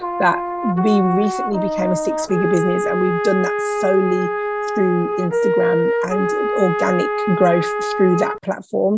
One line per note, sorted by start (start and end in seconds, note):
0.00 0.76 F4
0.76 1.52 F#4
1.52 2.28 D#4
2.29 5.30 G#4
5.30 6.06 A#4
6.09 8.37 G#4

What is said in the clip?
that we recently became a six-figure business, and we've done that solely through Instagram and organic growth through that platform.